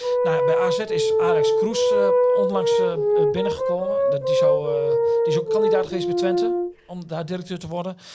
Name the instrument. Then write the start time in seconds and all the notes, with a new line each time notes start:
horn
0.00 B4
0.86 A4
1.70 B4
2.52 A#4
2.93 G#4
3.35 A#4
3.56 C5
3.78 C#5
4.21 C5
4.63 A#4
5.45 A4
5.90 F4